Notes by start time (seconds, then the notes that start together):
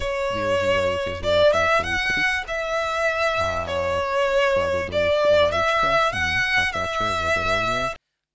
0.00 C#5
1.22 D5
1.52 E5
1.83 F#5
2.47 E5
3.67 C#5
4.92 D5
5.51 E5
6.12 F#5
6.72 E5